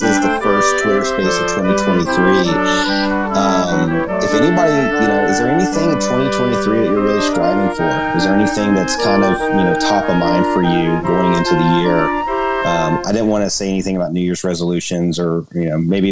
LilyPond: <<
  \new Staff \with { instrumentName = "flute" } { \time 4/4 \tempo 4 = 147 g''4 d''4 e''4 d''4~ | d''4 c''4 d''4 b'4 | a'4 b'8 cis''8 d''4 e''4 | fis''2 d''2~ |
d''4 dis''4 f''4 g''4~ | g''4 gis''4. g''4.~ | g''8 gis''8 ais''4 g''8 gis''8 ais''4 | a''4 ais''2 a''4 | }
  \new Staff \with { instrumentName = "oboe" } { \time 4/4 b'8 c''8 d''4. c''4. | b'4 g'4 a'4 g'8 fis'8 | e'4 fis'8 g'8 a'2~ | a'2 b'2~ |
b'4 c''4 ais'2~ | ais'4 c''4 d''4 ais'4~ | ais'2. c''4~ | c''4 d''4 c''2 | }
  \new Staff \with { instrumentName = "clarinet" } { \time 4/4 d'4 g'2 a'4 | g'8 f'8 e'4 d'2 | cis'4 d'8 e'8 a8 d'4 cis'8 | d'2. g'4~ |
g'2 f'4 dis'4~ | dis'2 f'4 dis'4~ | dis'4 f'4 dis'8 f'8 g'4 | f'2 g'4 f'4 | }
  \new Staff \with { instrumentName = "bassoon" } { \time 4/4 g8 a8 b4 c'4 f4 | g4 c4 fis4 g4~ | g4 fis8 e8 fis8 d8 a4 | d2 g2~ |
g4 c'8 d'4. dis'4 | d'4 c'4 ais4 dis4 | dis'4 d'4 dis'4 e'4 | f'4 d'4 e'4 f'4 | }
>>